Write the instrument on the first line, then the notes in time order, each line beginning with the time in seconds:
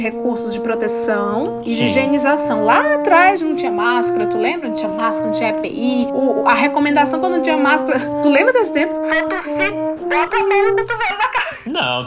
horn
0.00 A#3
1.69 D4
3.42 F4
4.55 D#4
5.69 C#4
6.86 C4
7.96 D4
8.54 D#4
9.44 D4
9.69 D#4
10.00 F4
10.30 G4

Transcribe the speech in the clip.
recursos de proteção e de Sim. higienização. Lá atrás não tinha máscara, tu lembra? Não tinha máscara, não tinha EPI. O, a recomendação quando não tinha máscara. Tu lembra desse tempo? Eu bota a mão no cotovelo na cara. Não,